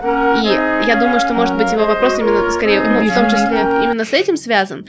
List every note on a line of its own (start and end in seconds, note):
0.00 0.43 A#3
0.00 0.45 C#4
0.00 0.43 A#4
0.00 0.43 F#5
0.43 0.87 C4
0.43 0.89 D#4
0.43 1.31 G#4
0.43 0.87 D#5
0.88 1.32 C#4
0.88 1.74 C#4
0.88 1.31 F5
1.31 1.77 F#3
1.31 1.77 A#4
1.31 1.53 F#5
1.57 1.77 F5
1.74 2.19 G#3
1.74 1.95 G#4
1.74 2.18 C5
1.74 2.20 D#5
1.98 2.20 F#4
2.18 2.61 A#3
2.18 2.64 F4
2.18 2.62 A#4
2.18 2.61 C#5
2.61 3.05 C4
2.61 3.06 D#4
2.61 3.52 G#4
2.61 3.05 D#5
3.06 3.93 C#4
3.06 3.50 C#4
3.06 3.51 F5
3.50 3.93 A#3
3.50 3.93 A#4
3.50 3.93 G5